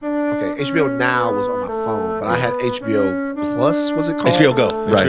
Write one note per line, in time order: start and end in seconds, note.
0.01 0.57 D4
0.57 1.11 C#4
1.11 1.67 B3
1.67 2.23 A3
2.23 2.79 B3
2.80 3.35 C#4
3.35 4.47 D4
4.49 5.05 A3